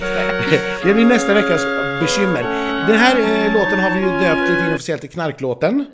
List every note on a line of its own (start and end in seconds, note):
0.00 0.79 F#3
0.00 0.80 A#4
0.00 4.40 C#5
0.00 0.79 F#5
0.80 1.99 C#4
0.80 2.40 G#4
0.80 2.40 F5
1.99 2.39 B3
2.39 2.79 A3
2.39 3.60 C#4
2.39 3.20 F#5
2.79 3.19 G#3
3.21 4.00 F#3
3.21 4.01 A5
3.61 3.99 D#4
3.99 4.77 C#4
3.99 4.77 F4
3.99 4.77 G#5
4.40 4.77 B4